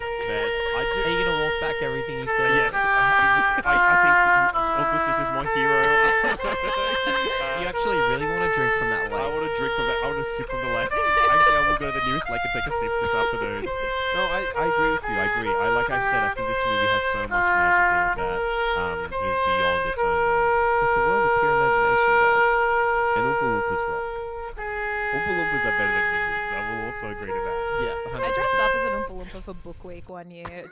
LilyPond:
\new Staff \with { instrumentName = "oboe" } { \time 4/4 \tempo 4 = 66 ais'2~ ais'8 a'8 g'4 | f'4 e'4 a'4 c''4~ | c''8 ais'8 a'4 ais'4. c''8 | d''4 dis''8 f''8 ais'4 c''4 |
ais'8 gis'8 ais'8 g'8 c''4 f'4 | ais'4 c''4 ais'2~ | ais'2. gis'4~ | gis'2 ais'4 c''4 | }